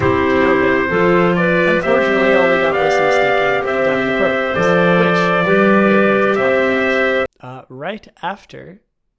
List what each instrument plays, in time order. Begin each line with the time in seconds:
0.00 double bass C4, clarinet E4 G4, trumpet C5
0.88 double bass F3, clarinet F4 A4
1.35 clarinet B4, trumpet D5
1.82 double bass C4, clarinet G4 C5, trumpet E5
2.72 double bass B3, clarinet D5, trumpet F5
3.63 double bass C4, clarinet C5, trumpet E5
4.54 double bass F3, clarinet A4, trumpet D5
5.45 double bass G3, clarinet G4 B4
6.35 double bass C4, clarinet C5, trumpet E5